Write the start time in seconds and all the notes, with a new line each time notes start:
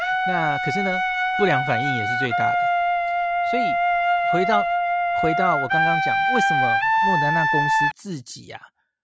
0.00 F#5
2.30 F5
5.69 G5
6.81 A5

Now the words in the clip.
那可是呢，不良反应也是最大的。所以回到。回到我刚刚讲，为什么莫德纳公司自己呀、啊，